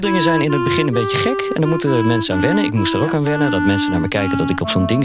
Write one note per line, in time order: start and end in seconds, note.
0.02 0.46 E4
0.46 0.90 F4
0.90 1.58 G4
1.61 1.83 F4
1.83 2.27 E4
2.27 2.72 D4
2.72 3.18 E4
3.22 4.12 D4
4.12 4.57 C#4
4.60 5.04 A3